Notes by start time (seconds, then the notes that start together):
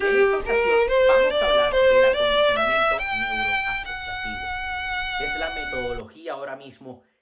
0.00 G4
0.45 A#4
0.88 C5
1.30 D5
1.71 C5
2.13 D5
2.56 E5
2.98 G5
3.85 F#5